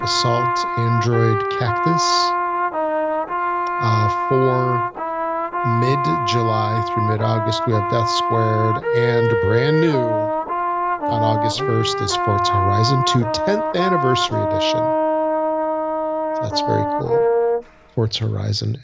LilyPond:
\new Staff \with { instrumentName = "trombone" } { \time 4/4 \tempo 4 = 109 f'2 g'4 f'4~ | f'4 dis'4 f'2~ | f'4 e'4 f'2~ | f'4 e'4 f'2 |
ais'2 dis'4 f'4 | d'4 g'4 f'2 | dis'4 f'4 dis'2~ | dis'2 d'4 ais4 | }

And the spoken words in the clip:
Assault Android Cactus. Uh, for mid July through mid August, we have Death Squared and brand new on August 1st is Forza Horizon 2 10th Anniversary Edition. So that's very cool. Forza Horizon